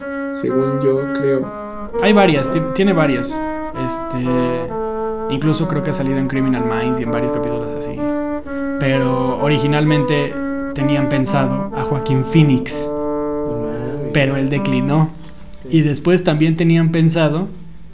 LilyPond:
\new Staff \with { instrumentName = "bassoon" } { \time 4/4 \tempo 4 = 128 cis'4 c'4 cis'4 gis4 | ais4 c'4 cis'4 dis'4 | e'4 e4 a4. gis8 | fis4. gis8 a4 d4~ |
d4 d'4 cis'4 b4 | a4 b4 cis'4 d'4 | g4 a2 d4~ | d2. g4 | }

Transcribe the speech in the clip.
según yo creo. Hay varias, ¿No? tiene, tiene varias. Este. Incluso creo que ha salido en Criminal Minds y en varios capítulos así. Pero originalmente tenían pensado a Joaquín Phoenix, No mames. pero él declinó. Sí. Y después también tenían pensado